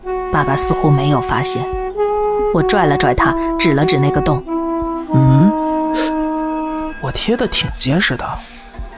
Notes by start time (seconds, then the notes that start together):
0.03 F#4
1.94 G#4
2.55 F#4
3.15 E4
3.77 F#4
4.42 E4
5.04 D#4